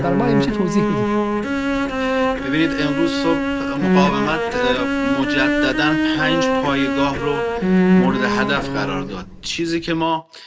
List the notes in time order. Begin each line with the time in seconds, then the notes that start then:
0.00 C#3
0.49 G#3
1.43 C#4
1.89 C4
2.38 C#4
3.81 F#3
4.08 G#3
4.29 A#3
4.52 B3
4.76 C#4
5.23 D4
5.71 D#4
6.17 C4
6.66 C#4
7.16 A#3
7.61 F#3
8.08 G#3
8.60 C#3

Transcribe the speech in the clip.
برای ما میشه توضیح بدید. ببینید امروز صبح مقاومت مجددا پنج پایگاه رو مورد هدف قرار داد. چیزی که ما